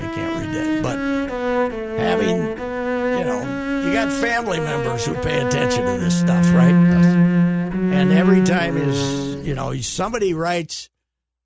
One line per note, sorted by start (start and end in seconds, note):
0.00 0.42 E4
0.42 0.85 D#4
0.87 1.28 C#4
1.28 1.71 B3
1.71 2.56 A3
2.58 3.43 B3
3.43 4.29 C#4
4.29 5.14 A#3
5.14 5.99 B3
5.99 7.71 F3
7.72 8.58 F#3
8.58 9.44 C#3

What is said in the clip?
You can't read that. But having, you know, you got family members who pay attention to this stuff, right? Yes. And every time is, you know, somebody writes,